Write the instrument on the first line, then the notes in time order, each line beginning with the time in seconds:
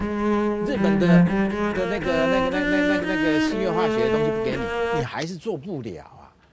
cello
0.00 G#3
0.76 G3
1.01 F3
1.28 G3
1.50 G#3
1.76 A#3
2.04 C4
2.52 D4
3.03 D#4
3.50 A3
4.55 A#3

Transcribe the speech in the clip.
日本的的那个那个那那那个那个新月化学的东西不给你，你还是做不了啊。